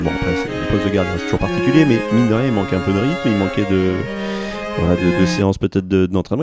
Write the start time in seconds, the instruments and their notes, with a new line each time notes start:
0.00 cello A#3, viola C#4, violin A#4 F#5
0.45 cello C4, viola D#4, violin G#4 D#5
0.93 cello C#4, viola C#4, violin F5
1.16 viola D#4, violin F#5
1.38 cello F3, violin C#5 G#5
1.45 viola F4
1.64 cello F#3
1.84 cello G#3, viola D#4, violin C5
2.08 viola G#4, violin F#5
2.31 cello C#3, violin C#5 F5
3.23 cello C#4
3.36 cello C4
3.57 cello A#3, viola A#4
3.85 cello G#3
4.05 cello G3, violin D#5
4.49 cello G#3, viola G#4, violin C5
4.95 cello F3, viola F4, violin G#5
5.19 viola D#4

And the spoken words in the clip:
Bon, après, c'est un poste de gardien, c'est toujours particulier, mais mine de rien, il manquait un peu de rythme, il manquait de. Voilà, de, séances peut-être de- d'entraînement.